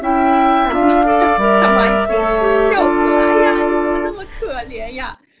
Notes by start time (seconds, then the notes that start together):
0.00 C#4 E4 E5 G5
0.71 D4 F4 F5
1.04 A4 D5
1.37 G3 A#4 E5
2.08 A3 A4 C#5
2.41 G4
2.74 D4 F4 A4 D5